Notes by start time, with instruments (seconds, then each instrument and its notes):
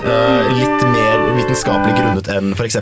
0.00 bassoon C4, clarinet G4, oboe D#5, flute A5
0.56 bassoon D4, oboe D5
1.06 bassoon D3, clarinet F#4
1.34 oboe C5
1.61 bassoon G3, clarinet D4, oboe B4, flute G5